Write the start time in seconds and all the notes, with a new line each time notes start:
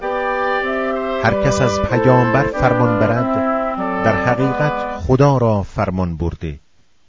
0.00 B3 G4 D5 G5
0.61 C4 E5
0.94 C5
1.26 G3 B4 D5
1.88 A3 E4 A4 C5
2.51 B3 D4 G4 D5
2.83 F4
3.14 C4 E4 E5
3.76 F#3 A4 D5
4.38 G#3 B3 B4